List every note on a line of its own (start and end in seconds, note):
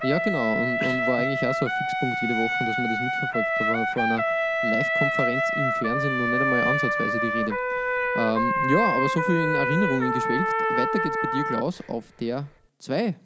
0.00 1.66 E5
1.66 3.32 F#5
3.33 3.73 E5
3.73 3.94 F#5
3.97 4.17 G5
4.17 5.83 E5
5.83 7.50 D5
7.50 8.33 B4
8.35 9.16 C5
9.16 10.00 B4
10.00 11.66 A4